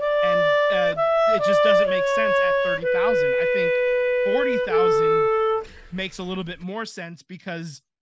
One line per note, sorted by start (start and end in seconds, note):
0.00 0.94 D5
0.95 1.39 E5
1.39 1.85 D5
1.85 2.79 C#5
2.82 4.69 B4
4.69 5.63 A4